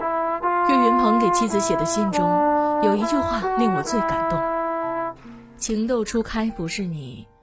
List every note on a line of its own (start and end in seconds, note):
0.00 0.42 E4
0.42 1.49 F4
1.49 2.11 E4
2.11 2.97 D4
3.01 3.42 E4
3.42 3.85 F#4
3.86 5.15 E4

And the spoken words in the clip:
岳云鹏给妻子写的信中，有一句话令我最感动：“情窦初开不是你，